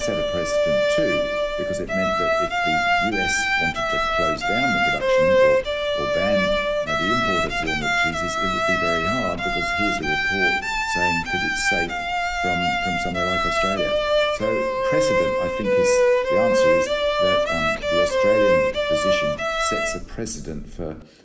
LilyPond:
\new Staff \with { instrumentName = "violin" } { \time 4/4 \tempo 4 = 96 d''2. e''4 | f''4 g''4 e''4 f''4 | c''4 d''2 e''4 | f''16 g''16 f''8 e''2 f''4 |
g''4 a''4 g''4 f''4~ | f''4 e''4 d''4 c''4~ | c''4 b'4 c''4 d''4 | e''8 d''8 c''4 d''4 e''4 | }